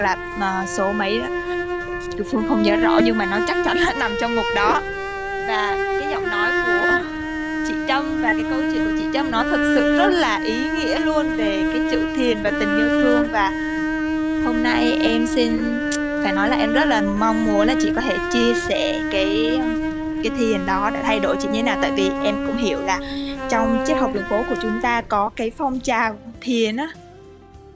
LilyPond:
\new Staff \with { instrumentName = "cello" } { \time 4/4 \tempo 4 = 77 f'2. e'4 | f'4 ais'4 g'2 | f'4 dis'2. | d'4 dis'2. |
d'4 dis'2. | d'2 dis'4 f'4 | dis'2 cis'2~ | cis'2 c'4 f'4 | }